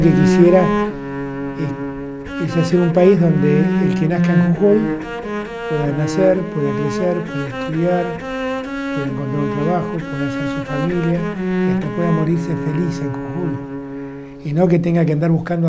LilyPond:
\new Staff \with { instrumentName = "cello" } { \time 4/4 \tempo 4 = 132 fis4 gis4 cis2~ | cis4 cis'8 c'8 ais8 gis8 fis4~ | fis4 f4 dis4 ais8 gis8 | ais4 dis4 gis2 |
cis'8 c'8 ais4 c'4 cis'4 | gis2 cis'4. c'8 | ais8 gis8 fis4 gis4 cis4~ | cis1 | }